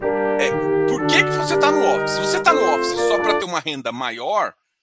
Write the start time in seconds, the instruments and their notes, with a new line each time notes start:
0.00 tuba G3, trombone A#3, horn D4, trumpet G4
0.50 tuba D#3, horn G4
0.96 tuba D3, trombone D4, horn F#4, trumpet A4
1.45 tuba G3, horn G4, trumpet A#4
1.95 trombone D#4
2.45 tuba A3, trombone C4, horn F4, trumpet C5
2.93 trombone A#3, tuba A#3, trumpet D5
3.20 tuba A3, trombone D4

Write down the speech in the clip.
é, por que, que você está no office? Se você está no office só para ter uma renda maior,